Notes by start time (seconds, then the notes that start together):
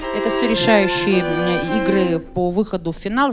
0.00 E4 G4 C5 A#5
0.55 F4 A5
1.10 B3 D5 G5
1.65 C4 E4 C5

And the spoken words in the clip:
Это все решающие игры по выходу в финал.